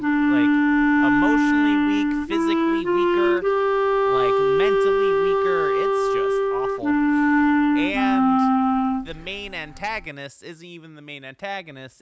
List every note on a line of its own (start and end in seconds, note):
0.00 2.26 D4
2.27 2.83 E4
2.83 3.40 F4
3.41 6.80 G4
6.81 7.91 D4
7.91 9.05 C4